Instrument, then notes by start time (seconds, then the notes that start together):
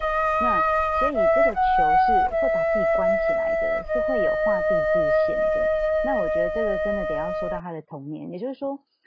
flute
0.00 D#5
1.14 E5
1.54 F#5
2.30 E5
3.82 D#5